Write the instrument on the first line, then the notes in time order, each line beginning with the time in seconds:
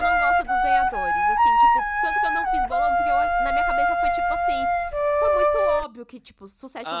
flute
0.00 F5
0.46 F#5
0.92 G#5
1.37 A#5
1.78 G#5
2.44 F#5
2.69 F5
4.92 D5